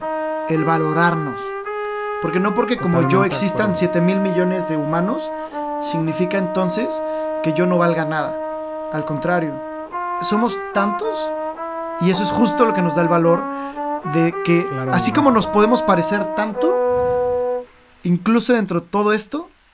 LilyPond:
\new Staff \with { instrumentName = "trombone" } { \time 4/4 \tempo 4 = 109 dis'4 g'2 gis'4~ | gis'4 g'8 f'8 dis'2~ | dis'2 d'4 dis'4~ | dis'1~ |
dis'2 f'4 g'8 f'8 | dis'4 e'4 d'2 | cis'4 d'8 fis'8 g'4 fis'8 e'8 | dis'2 b2 | }